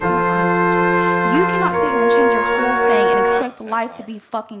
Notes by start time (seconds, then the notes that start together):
0.00 F3 F4 A4 C5
1.71 A#3 A#4 C#5
2.57 F#4